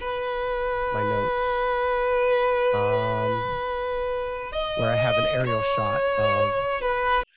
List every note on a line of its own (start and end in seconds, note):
0.00 4.52 B4
4.52 5.43 D#5
5.45 6.81 C#5
6.81 7.24 B4